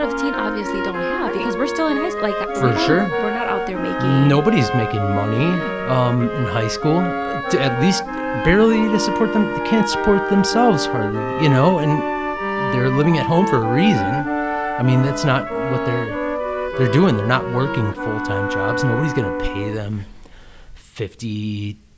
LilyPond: <<
  \new Staff \with { instrumentName = "flute" } { \time 4/4 \tempo 4 = 97 ais'4. c''8 cis''4 dis''4 | f''4 fis''4 gis''4 fis''4 | f''8 dis''2~ dis''8 f''4 | g''4 gis''4 ais''4. gis''8 |
g''2 a''2 | ais''8. b''16 a''4 g''4 fis''4 | e''2 d''4 cis''4~ | cis''4 b'2. | }
  \new Staff \with { instrumentName = "oboe" } { \time 4/4 f'4 ais'8 gis'8 ais'8 cis''4 c''8 | cis''2 dis''4 c''4 | cis''2 c''4 cis''4~ | cis''4 c''4 ais'2~ |
ais'2 dis''4 d''4~ | d''4. cis''8 b'4 a'4 | b'4 cis''4. b'4. | ais'4 fis'2. | }
  \new Staff \with { instrumentName = "clarinet" } { \time 4/4 cis'8 dis'8 f'2 gis'4~ | gis'4 ais'4 dis'4 gis'4~ | gis'4 ais'4 gis'2 | ais'4 dis'4 f'2 |
g'2. fis'4 | g'4 e'4 d'2~ | d'4 cis'4 d'8 fis'8 g'4 | fis'8 e'8 d'2. | }
  \new Staff \with { instrumentName = "bassoon" } { \time 4/4 ais8 c'8 cis'8 c'8 ais4 gis4 | cis'8 c'8 ais4 c'4 gis4 | cis'4 fis4 gis4 cis'4 | c'8 ais8 c'4 d'2 |
dis'4 d'4 c'4 d'4 | g4. a8 b8 cis'8 d'4 | gis4 ais4 b4 e4 | fis4 b2. | }
>>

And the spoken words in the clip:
of teen obviously don't have Right. because we're still in high school. Like For we sure we're not out there making. Nobody's making money Yeah. um, in high school, to at least barely to support them. They can't support themselves hardly, you know, and they're living at home for a reason. I mean, that's not what they're they're doing. They're not working full time jobs. Nobody's going to pay them 50,